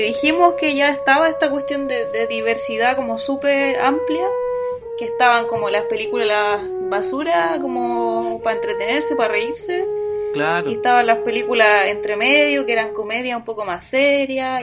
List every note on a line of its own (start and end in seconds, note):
0.00 3.59 C#5
3.59 4.79 B4
4.81 6.01 A#4
6.01 6.57 G#4
6.57 7.17 F#4
7.19 8.38 F4
8.38 9.58 A#4
9.59 13.19 G#4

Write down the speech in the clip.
dijimos que ya estaba esta cuestión de, de diversidad como súper amplia, que estaban como las películas las basura como para entretenerse, para reírse, Claro. y estaban las películas entre medio, que eran comedia un poco más serias,